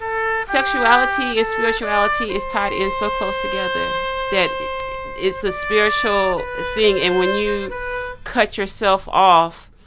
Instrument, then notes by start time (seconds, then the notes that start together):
oboe
0.00 A4
0.47 G4
1.35 A4
1.81 D5
2.28 C5
5.44 D5
6.36 B4
6.82 C5
7.69 B4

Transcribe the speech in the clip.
Sexuality and spirituality is tied in so close together that it's a spiritual thing, and when you cut yourself off